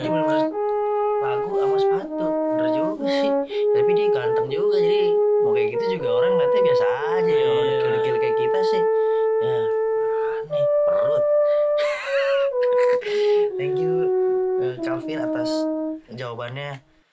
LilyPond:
\new Staff \with { instrumentName = "horn" } { \time 4/4 \tempo 4 = 120 dis'4 gis'2 g'4 | dis'2 cis'4 gis'4~ | gis'8 a'8 gis'2~ gis'8 ais'8 | b'2 a'2~ |
a'1~ | a'4 d''2. | cis''4 b'4 gis'4 fis'4~ | fis'4. e'8 dis'2 | }